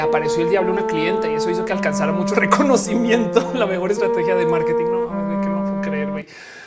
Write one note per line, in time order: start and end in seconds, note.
0.00 0.55 A#3
0.55 1.68 A3
1.69 2.83 G3
2.84 3.95 F3
3.95 5.08 A#3
5.08 6.22 G3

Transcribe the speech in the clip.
apareció el diablo a una cliente y eso hizo que alcanzara mucho reconocimiento. La mejor estrategia de marketing. No mames, que no puedo creer. Güey.